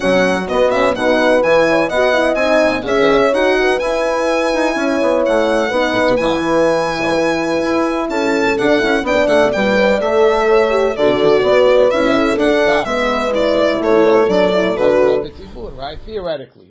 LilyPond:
<<
  \new Staff \with { instrumentName = "violin" } { \time 4/4 \tempo 4 = 126 fis''4 dis''8 e''8 fis''4 gis''4 | fis''4 gis''4 e''4 fis''4 | gis''2. fis''4~ | fis''4 gis''2.~ |
gis''4 a''4 fis''4 g''8 fis''8 | g''4 e''2 d''4~ | d''4 e''4 fis''4 e''4 | d''4 cis''4 d''4 b'4 | }
  \new Staff \with { instrumentName = "horn" } { \time 4/4 fis'2 b'4. cis''8 | dis''2 cis''4. b'8~ | b'2 cis''2 | b'1~ |
b'4 a'2 d''4~ | d''2 cis''4 a'4 | b'4. a'4. b'4~ | b'4 a'2. | }
  \new Staff \with { instrumentName = "horn" } { \time 4/4 cis'4 b8 cis'8 dis'4 e'4 | fis'8 e'8 dis'4 gis'4 fis'4 | e'1 | dis'4 e'2.~ |
e'2 d'8 e'8 d'4 | b'4 a'4. g'8 fis'4~ | fis'4 e'4 d'4 b4 | e'2 d'8 e'8 fis'4 | }
  \new Staff \with { instrumentName = "bassoon" } { \time 4/4 fis4 b4 b,4 e4 | b4 c'4 cis'4 dis'4 | e'4. dis'8 cis'8 b8 a4 | b4 e2. |
e'4 cis'4 d'8 cis'8 b8 a8 | g4 a2 d4 | b4 cis'4 d'4 gis4~ | gis4 a4 fis4 d4 | }
>>